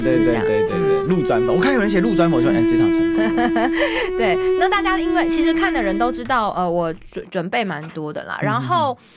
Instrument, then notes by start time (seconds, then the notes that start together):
viola
0.00 E4
0.38 A4
0.70 G4
1.10 F#4
1.82 E4
4.00 F#4
4.76 E4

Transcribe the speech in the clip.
对对对对对对对，路转粉。我看有人写路转粉，我说哎，这场成功。对，那大家因为其实看的人都知道，呃，我准准备蛮多的啦，然后。